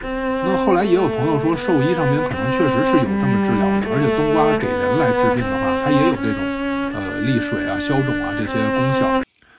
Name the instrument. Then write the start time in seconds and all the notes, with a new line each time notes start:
cello
0.02 C4
0.78 A3
1.53 B3
2.33 C4
3.06 G3
3.84 A3
4.61 B3
5.40 C4
6.14 C#4
6.91 D4
8.46 C4